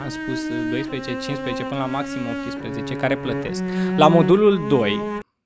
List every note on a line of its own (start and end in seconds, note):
0.00 0.87 D#4
0.87 1.74 C4
1.74 2.59 C#4
2.59 3.46 C#3
3.47 4.34 F#3
4.36 5.22 G#3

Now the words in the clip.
am spus, 12, 15 până la maxim 18 care plătesc. La modulul 2,